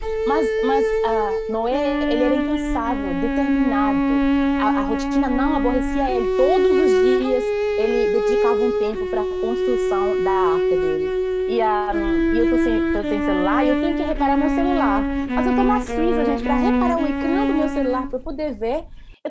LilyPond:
\new Staff \with { instrumentName = "viola" } { \time 4/4 \tempo 4 = 106 a'2. d'4~ | d'4 cis'2.~ | cis'2~ cis'8. fis'4~ fis'16~ | fis'8. gis'2. fis'16~ |
fis'1~ | fis'4 e'2 d'4~ | d'4 cis'2 b4 | ais4 b4 cis'2 | }